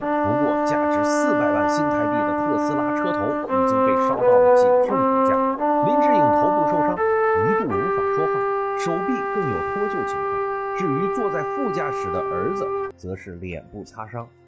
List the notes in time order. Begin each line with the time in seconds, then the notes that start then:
0.00 D4
3.48 C4
4.18 B3
4.90 C4
5.58 D4
6.96 A4
7.70 G4